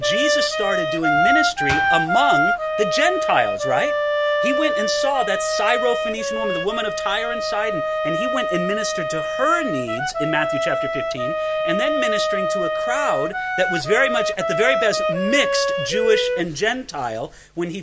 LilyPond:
\new Staff \with { instrumentName = "clarinet" } { \time 4/4 \tempo 4 = 117 d''4 dis''4 f''4 g''4 | f''4 dis''2 d''4~ | d''2 dis''2 | cis''4 dis''2.~ |
dis''2.~ dis''16 e''16 fis''16 e''16~ | e''4.~ e''16 dis''2~ dis''16~ | dis''2 fis''4 dis''4 | e''4 dis''8 cis''4. b'4 | }